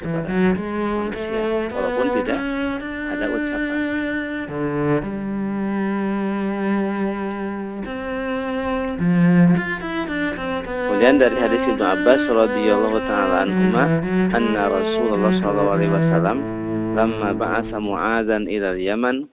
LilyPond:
\new Staff \with { instrumentName = "cello" } { \time 4/4 \tempo 4 = 107 e8 fis8 gis4 a4 b4 | cis'4 d'2. | d4 g2.~ | g2 c'2 |
f4 f'8 e'8 d'8 c'8 b4 | c'4 d'4 b4 c'4 | fis8 e8 fis8 gis8 a4 fis8 d8 | e4 a,2. | }